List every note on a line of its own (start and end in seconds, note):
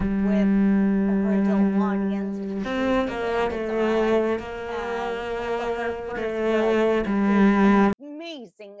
0.00 2.63 G3
2.64 3.08 C4
3.08 3.51 A#3
3.51 4.39 A3
4.39 6.15 A#3
6.16 7.04 A3
7.05 7.93 G3